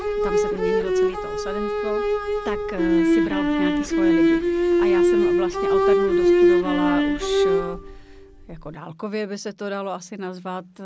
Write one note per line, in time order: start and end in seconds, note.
0.00 0.55 G#4
0.57 0.84 A4
0.84 1.12 F#4
1.13 2.77 G#4
2.77 3.29 E4
3.29 3.84 D4
3.90 4.41 E4
4.41 5.51 F4
5.53 6.08 G4
6.08 6.63 F4
6.64 7.19 D4
7.20 7.75 G4